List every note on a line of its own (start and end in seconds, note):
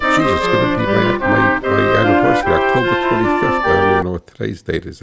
0.00 0.41 C4
0.00 0.21 D#4
0.00 0.20 D5
0.00 0.40 D#5
0.20 0.38 G4
0.20 0.77 C5
0.38 0.82 F3
0.38 0.58 G#4
0.38 1.19 D5
0.59 0.79 D4
0.77 1.17 B4
0.84 1.19 G3
0.84 1.00 G4
1.00 1.20 F4
1.19 1.59 C3
1.19 1.60 D#4
1.19 1.60 G4
1.19 1.60 C5
1.60 2.03 C4
1.60 2.00 G4
1.60 2.22 C5
1.60 2.02 D#5
2.00 2.43 D4
2.00 2.40 F4
2.00 2.41 F5
2.22 2.43 B4
2.41 2.82 E4
2.41 2.80 G4
2.41 3.24 C5
2.41 2.81 G5
2.80 3.60 F4
2.80 3.01 F4
2.80 3.62 A5
3.01 3.21 E4
3.22 3.40 D4
3.22 4.02 D5
3.40 3.60 C4
3.62 4.02 A#3
3.62 4.02 G4
3.62 4.02 G5